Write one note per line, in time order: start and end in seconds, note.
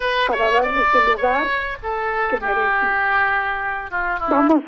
0.00 0.29 B4
0.32 0.62 C#5
0.62 1.17 D5
1.17 1.77 C#5
1.82 2.41 A4
2.41 3.90 G4
3.90 4.19 F4
4.19 4.49 E4